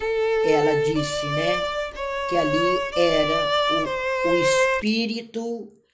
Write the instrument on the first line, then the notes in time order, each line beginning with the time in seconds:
violin
0.00 A4
0.95 D5
1.95 C#5
2.92 D5
3.84 C5